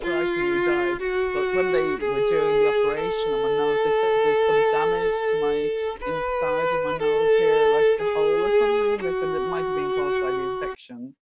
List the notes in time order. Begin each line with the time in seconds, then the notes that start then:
0.02 F4
0.99 F#4
2.00 G#4
2.96 A4
6.00 B4
6.99 A4
7.99 G#4
9.00 F#4